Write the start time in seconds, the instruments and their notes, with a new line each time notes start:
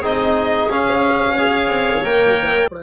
0.00 double bass C4, trombone D#4, clarinet G#4, violin D#5
0.68 double bass C#4, trombone C#4, violin F5
1.35 trombone G#4, clarinet C#5
1.67 double bass C4
2.04 double bass A#3, trombone A#4, violin G5